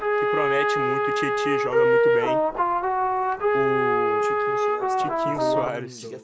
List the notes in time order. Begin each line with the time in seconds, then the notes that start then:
0.00 G#4
1.71 A#4
2.24 D#4
2.57 F4
2.82 F#4
3.40 G#4
4.80 F#4
5.08 E4
5.36 D#4